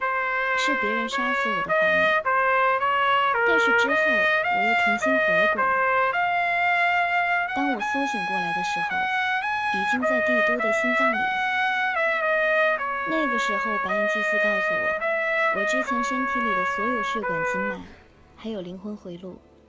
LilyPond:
\new Staff \with { instrumentName = "trumpet" } { \time 4/4 \tempo 4 = 108 c''2 cis''4 dis''4 | c''4 cis''4 ais'4 dis''4 | f''4 dis''4 c''4 f''4~ | f''4. fis''8 gis''2 |
fis''4 gis''4 dis''4 e''4 | fis''4. e''8 dis''4 cis''4~ | cis''4 dis''2 e''4 | dis''8 cis''2~ cis''8 b'4 | }